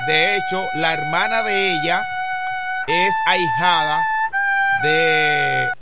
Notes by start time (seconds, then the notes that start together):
0.00 F#5
2.87 A5
4.31 G5
4.79 F#5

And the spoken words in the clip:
de hecho, la hermana de ella es ahijada de